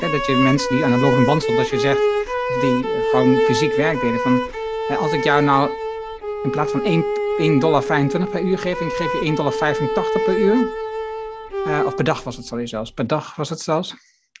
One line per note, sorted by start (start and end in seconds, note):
0.00 0.56 C#5
0.56 1.40 B4
1.41 1.69 A4
1.70 2.26 G#4
2.26 2.82 B4
2.82 3.93 A4
3.93 4.49 B4
4.52 6.19 A4
6.19 8.71 G#4
8.71 9.26 B4
9.26 11.50 A4
11.50 12.06 G4